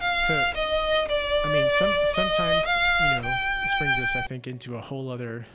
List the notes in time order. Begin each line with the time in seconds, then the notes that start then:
0.00 F5
0.54 D#5
1.08 D5
2.13 D#5
2.65 F5
3.22 G5